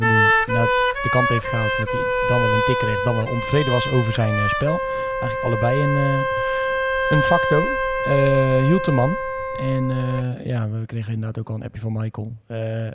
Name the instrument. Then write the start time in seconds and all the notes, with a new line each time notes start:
oboe
0.00 A4
0.48 B4
0.94 C#5
1.43 C5
1.86 B4
3.25 C5
4.19 D5
4.65 C5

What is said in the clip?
we nu, naar de kant heeft gehaald. Omdat hij dan wel een tik kreeg, dan wel ontevreden was over zijn spel. Eigenlijk allebei een, een facto. Hield de man. En ja, we kregen inderdaad ook al een appje van Michael.